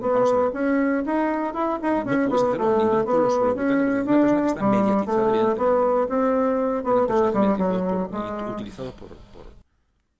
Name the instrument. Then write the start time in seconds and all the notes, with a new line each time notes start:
bassoon
0.00 B3
0.53 C#4
1.05 D#4
1.54 E4
1.82 D#4
2.05 C#4
2.29 B3
2.57 A3
3.05 B3
3.55 C#4
4.05 D4
4.59 G3
5.05 A3
5.57 B3
6.09 C4
6.83 B3
7.07 A3
7.33 G3
7.57 F#3
8.11 G#3